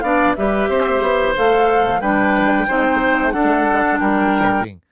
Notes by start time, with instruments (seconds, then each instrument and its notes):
0.00 bassoon B3, clarinet D4, oboe D5, flute F5
0.35 bassoon G3, clarinet G4, oboe B4, flute E5
0.68 bassoon C4, oboe C5
1.01 bassoon B3
1.36 bassoon A3, clarinet A4, flute F5
2.00 bassoon G3, clarinet D4, oboe B4, flute G5
2.67 bassoon C4, clarinet D#4, oboe C5
3.31 bassoon D4, clarinet D4, oboe A4, flute F#5
3.99 bassoon G3, oboe A#4, flute G5